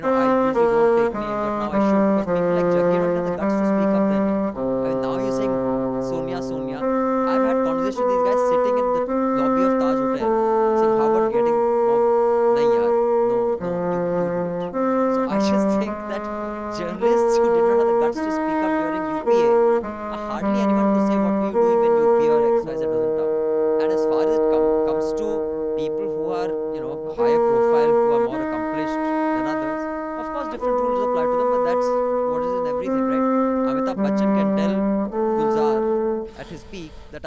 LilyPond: \new Staff \with { instrumentName = "bassoon" } { \time 4/4 \tempo 4 = 53 c'8 ais8 gis8 g8 f4 g4 | c2 c'4 b4 | c'4 a4 ais2 | f4 c'8 g8 gis4 ais4 |
dis'4 ais8 gis8 g4 ais4 | dis1 | ais4 dis'2 b4~ | b4 c'4 g4 a4 | }